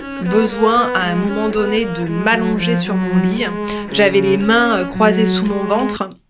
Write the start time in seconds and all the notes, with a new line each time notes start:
0.00 C#4
0.26 B3
0.50 A#3
0.74 B3
1.02 G#3
1.28 C#4
1.54 B3
1.80 A#3
2.07 G#3
2.31 F#3
2.59 F3
2.84 F#3
3.36 G#3
3.90 C#3
4.40 C#4
4.93 F#3
5.47 G#3